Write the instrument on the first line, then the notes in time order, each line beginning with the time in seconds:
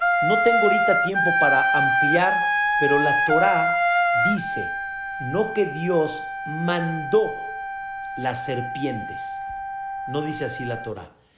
trumpet
0.00 F5
1.13 G5
2.20 G#5
3.29 F5
4.36 G5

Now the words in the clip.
No tengo ahorita tiempo para ampliar, pero la Torah dice, no que Dios mandó las serpientes. No dice así la Torah.